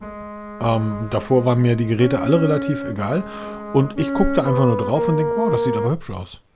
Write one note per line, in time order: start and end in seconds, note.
0.00 1.97 G#3
1.97 2.95 C#4
2.97 3.95 G#3
3.95 4.43 C#4
4.43 4.92 B3
4.93 5.90 A#3